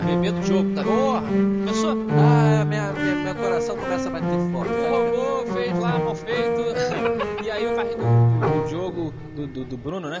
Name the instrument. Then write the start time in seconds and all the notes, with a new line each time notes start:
double bass
0.00 F3
0.40 G3
0.84 A3
1.26 G3
1.67 A3
2.09 D3
2.95 D4
3.35 A#3
3.81 C4
4.20 F3
4.66 A#3
5.48 F#3
5.69 F3
5.89 D#3
6.34 A#3
6.73 B3
6.97 A#3
7.17 G#3
7.58 A#3
8.01 A#2
8.45 D#3